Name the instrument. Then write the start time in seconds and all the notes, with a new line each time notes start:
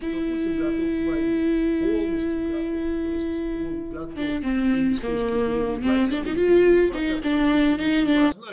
viola
0.02 E4
4.16 D4
4.42 C4
5.03 A#3
5.82 C4
6.10 D4
6.25 D#4
6.35 F4
6.93 D#4
7.23 D4
7.78 D#4
8.06 D4